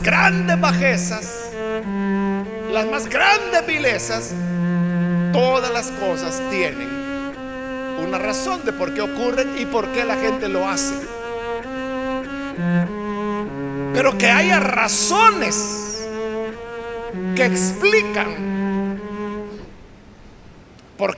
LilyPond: \new Staff \with { instrumentName = "cello" } { \time 4/4 \tempo 4 = 98 f2 ais8 a8 g4 | a4 ais4 ais,4 f4~ | f4 ais8 c'4. cis'4 | c'2 cis'2 |
c'4 cis'4 ais4 c'4 | cis'8 f8 gis4 cis4 g4 | gis2 a4 ais4 | fis4 gis4 g4 gis4 | }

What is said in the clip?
grandes bajezas, las más grandes vilezas, todas las cosas tienen una razón de por qué ocurren y por qué la gente lo hace. Pero que haya razones que explican por